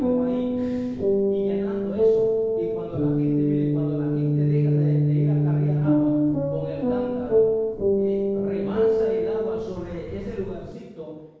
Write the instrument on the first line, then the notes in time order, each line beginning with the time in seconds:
tuba
0.00 B3
1.00 G3
1.95 A3
2.95 D3
5.84 D4
6.33 C#4
6.81 B3
7.28 A3
7.79 G3
8.74 A3